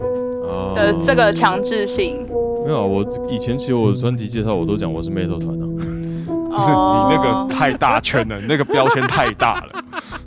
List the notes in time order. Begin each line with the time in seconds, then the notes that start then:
0.00 B3
0.78 E3
1.51 B3
2.30 A#3
3.03 B3
3.82 B2
4.56 E3
6.28 E4
6.64 D4
7.01 C4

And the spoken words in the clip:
的这个强制性 没有，我以前其实我的专辑介绍我都讲我是 metal 团啊，不是你那个太大圈了，你那个标签太大了。